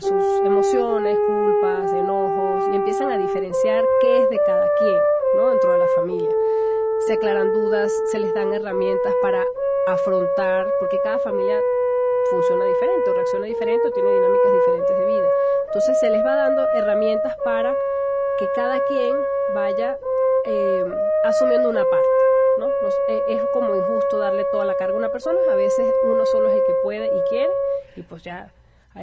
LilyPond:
\new Staff \with { instrumentName = "horn" } { \time 4/4 \tempo 4 = 69 g'4 gis'4 g'2 | c''4 d''4 c''4 a'4~ | a'2 b'4 cis''4~ | cis''4 b'2~ b'8 ais'8 |
b'4 cis''4 dis''2 | cis''2. c''8 cis''8 | dis''4 c''4 cis''2~ | cis''4 c''2 cis''4 | }